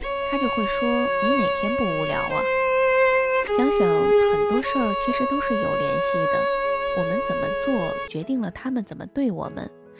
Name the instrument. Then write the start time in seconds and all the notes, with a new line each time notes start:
violin
0.03 C#5
2.30 C5
3.47 G#4
4.63 C#5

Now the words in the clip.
他就会说：“你哪天不无聊啊？”想想很多事儿其实都是有联系的，我们怎么做决定了他们怎么对我们。